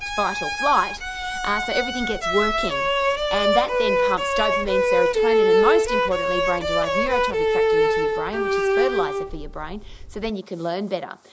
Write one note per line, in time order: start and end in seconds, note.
0.00 0.98 G#5
1.00 2.20 F#5
2.20 2.69 E5
2.69 3.17 C#5
3.17 3.65 D5
3.68 4.16 B4
4.17 4.66 C#5
4.67 5.13 B4
5.13 5.86 A4
5.86 6.10 B4
6.11 6.60 C#5
6.61 6.84 D5
6.84 7.08 C#5
7.08 7.32 B4
7.32 8.29 A4
8.32 9.29 G4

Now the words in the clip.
fight or flight. Uh, so everything gets working. And that then pumps dopamine, serotonin, and most importantly, brain derived neurotrophic factor into your brain, which is fertilizer for your brain. So then you can learn better.